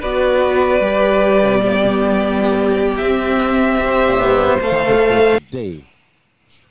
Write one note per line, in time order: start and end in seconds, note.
0.00 0.80 B3
0.00 0.81 F#4
0.00 1.60 B4
0.00 2.97 D5
0.80 3.00 G3
0.80 1.61 G4
1.60 3.03 B3
1.60 3.80 G4
2.97 4.18 C4
2.97 4.57 E5
3.03 3.78 C4
3.78 4.58 G4
3.85 5.38 C5
4.18 4.58 B3
4.60 5.38 A3
4.60 5.38 A4
4.60 5.38 F5